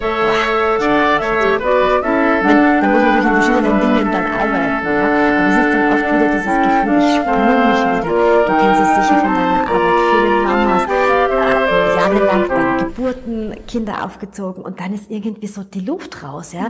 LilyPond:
<<
  \new Staff \with { instrumentName = "flute" } { \time 4/4 \tempo 4 = 149 e''2 fis''4 e''4 | d''4 e''4 fis''4 g''4 | fis''4 e''2. | fis''1 |
g''4 f''2. | d''4 g''2 a''4 | ais''2 a''4 g''8 f''8 | e''4 d''2 c''4 | }
  \new Staff \with { instrumentName = "oboe" } { \time 4/4 cis''2 d''4 cis''4 | b'4 a'2 b'4 | fis'4 b'4 a'2~ | a'1~ |
a'2 c''2 | ais'2. c''4 | d''2 f''8 e''8 d''4 | c''2 b'4 g'4 | }
  \new Staff \with { instrumentName = "clarinet" } { \time 4/4 a'2.~ a'8 g'8 | fis'4 e'4 d'2~ | d'2. cis'4 | d'1 |
e'4 d'4 c'2 | f'4 dis'2. | f'2. g'4~ | g'4 a'4 g'8 f'8 e'4 | }
  \new Staff \with { instrumentName = "bassoon" } { \time 4/4 a2 d'4 a4 | b4 cis'4 d'4 b4 | a4 g4 a2 | d2. d'4 |
cis'4 d'4 a2 | ais4 dis4 dis'8 d'8 c'4 | ais2 c'4 b4 | c'4 f4 g4 c4 | }
>>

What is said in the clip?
boah, ich mag mich jetzt überhaupt nicht mehr. Ich meine, da muss man natürlich an verschiedenen Dingen dann arbeiten, ja. Aber es ist dann oft wieder dieses Gefühl, ich spüre mich wieder. Du kennst es sicher von deiner Arbeit. Viele Mamas äh, jahrelang dann Geburten, Kinder aufgezogen und dann ist irgendwie so die Luft raus, ja.